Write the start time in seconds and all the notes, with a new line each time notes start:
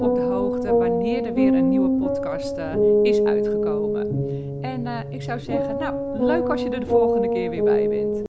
0.00 B3
0.67 A#3
1.35 C4
2.02 C#4
2.73 G#3
4.10 C#3
5.50 C#4
6.18 B3
6.89 A#3
7.56 G#3